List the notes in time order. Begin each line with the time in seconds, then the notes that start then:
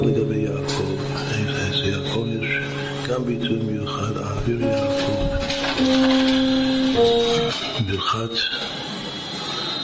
0.00 C#3
4.60 C#4
5.78 C4
6.94 A#3